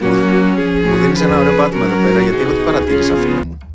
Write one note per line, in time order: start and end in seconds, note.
0.00 0.57 F#3
0.00 0.55 A#3
0.00 0.87 C#4
0.00 0.55 F#4
0.55 1.73 F3
0.55 2.31 C#4
0.55 1.13 G#4
0.87 1.15 F#4
1.15 1.71 G#4
1.15 1.71 B4
1.71 2.30 F#3
1.71 2.87 F#4
1.71 2.29 A#4
2.30 2.87 B2
2.30 2.88 D#4
2.30 3.43 G#4
2.87 3.43 C#3
2.87 3.17 C#4
2.87 3.43 F4
3.17 3.43 B3